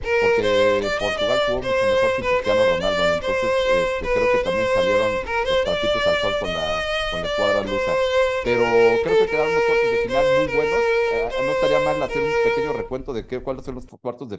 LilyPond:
\new Staff \with { instrumentName = "violin" } { \time 4/4 \tempo 4 = 149 ais'4 c''4 d''8 dis''8 d''4 | c''4. b'8 c''4 d''4 | c''2 b'4 c''4~ | c''4 ais'8 c''8 d''2 |
dis''2 d''4 c''4~ | c''4 ais'4. a'8 ais'4~ | ais'4 c''4 ais'2 | c''2 ais'2 | }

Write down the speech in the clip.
porque Portugal jugó mucho mejor sin Cristiano Ronaldo y entonces este, creo que también salieron los trapitos al sol con la, con la escuadra lusa pero creo que quedaron unos cuartos de final muy buenos. Uh, no estaría mal hacer un pequeño recuento de qué, cuáles son los cuartos de